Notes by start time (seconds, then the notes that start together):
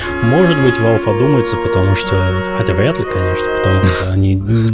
0.00 C#4 F4 G#4 C#5
1.02 A#3 A#4
2.02 F#3 F#4
3.03 D#3 C5 D#5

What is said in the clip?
Может быть, Valve одумается, потому что... Хотя вряд ли, конечно, потому что они